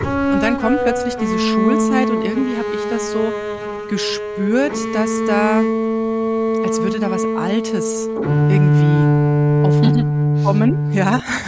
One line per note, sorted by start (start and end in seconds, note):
0.03 0.59 C#4
0.59 1.18 B3
1.18 2.35 A3
2.35 4.70 G#3
4.71 8.24 A3
8.25 11.19 D3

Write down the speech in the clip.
Und dann kommt plötzlich diese Schulzeit und irgendwie habe ich das so gespürt, dass da, als würde da was Altes irgendwie auf uns mhm. kommen. Ja,